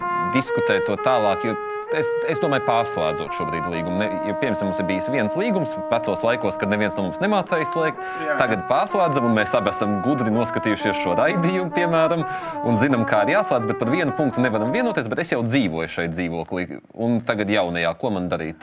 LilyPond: \new Staff \with { instrumentName = "trombone" } { \time 4/4 \tempo 4 = 128 f'4 ais'4 gis'2 | ais'4 gis'2 f'4 | dis'1~ | dis'1 |
f'4 fis'2 f'4 | fis'2 e'4 d'4 | cis'4 d'8 e'8 fis'8 e'16 d'8. cis'8 | d'8 fis'8 g'8 cis'8 fis'8 e'8 dis'4 | }